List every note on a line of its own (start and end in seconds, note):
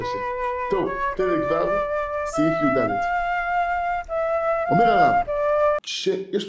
0.00 0.85 B4
0.85 1.14 C#5
1.18 2.32 D5
2.32 2.87 E5
2.87 4.04 F5
4.08 4.65 E5
4.65 5.23 F5
5.27 5.79 D5